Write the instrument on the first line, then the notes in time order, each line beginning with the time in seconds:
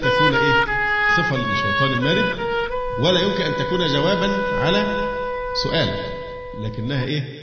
oboe
0.02 B4
0.32 A#4
0.66 G#4
1.34 C#5
2.01 B4
2.37 A#4
2.69 B4